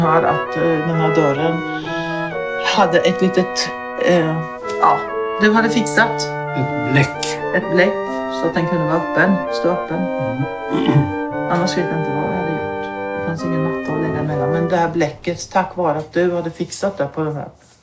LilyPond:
<<
  \new Staff \with { instrumentName = "trumpet" } { \time 4/4 \tempo 4 = 130 b'8 cis''8 dis''4 e''4 fis''4 | gis''4 fis''4 dis''2~ | dis''2 e''4 cis''4 | fis''2 f''4. g''8 |
a''8 ais''2 a''4.~ | a''8 g''2.~ g''8~ | g''8 fis''4 g''2~ g''8~ | g''4 dis''2 d''4 | }
  \new Staff \with { instrumentName = "horn" } { \time 4/4 fis'4 b'2. | e''8 dis''8 cis''4 b'2~ | b'2. a'4~ | a'2.~ a'8 ais'8 |
c''8 d''4 e''4 c''4 d''8~ | d''4. c''4 ais'8 a'4 | ais'8 c''4 ais'2~ ais'8 | b'4 g'4 fis'4 g'4 | }
  \new Staff \with { instrumentName = "trombone" } { \time 4/4 dis'8 e'8 fis'4 gis'4 fis'4 | e'4 fis'2.~ | fis'2 e'2 | d'1~ |
d'8 g'2 f'4.~ | f'4. dis'4 e'4 d'8~ | d'1~ | d'4 c'4 a4 b4 | }
  \new Staff \with { instrumentName = "tuba" } { \time 4/4 b2 gis4 dis4 | e4 ais4 b2~ | b2 gis4 a4 | d2~ d8 d'4 ais8 |
a8 g4 c'4 f'8 dis'8 d'8 | c'8 ais4 c'4 cis'4 d'8~ | d'8 d4 g2~ g8~ | g4 c'2 g4 | }
>>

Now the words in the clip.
hör att eh, den här dörren hade ett litet, eh, ja, du hade fixat Ett bläck. ett bläck så att den kunde vara öppen, stå öppen. Annars vet jag inte vad jag hade gjort. Det fanns ingen matta att lägga emellan. Men det här bläcket, tack vare att du hade fixat det på den här,